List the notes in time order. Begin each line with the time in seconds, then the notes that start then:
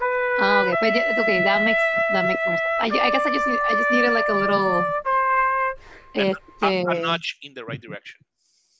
0.00 B4
0.71 E5
2.89 D5
5.04 C5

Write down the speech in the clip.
Ah, ok, pues, ya- ok, that makes, that makes more sense. I, I guess I just, need, I just needed like a little, A, este, a notch in the right direction.